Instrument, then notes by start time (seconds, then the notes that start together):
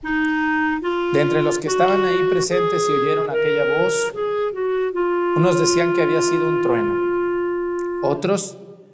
clarinet
0.03 D#4
0.81 F4
1.64 F#4
2.47 G#4
3.30 A#4
4.13 G#4
4.52 F#4
4.92 F4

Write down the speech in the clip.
De entre los que estaban ahí presentes y oyeron aquella voz, unos decían que había sido un trueno, otros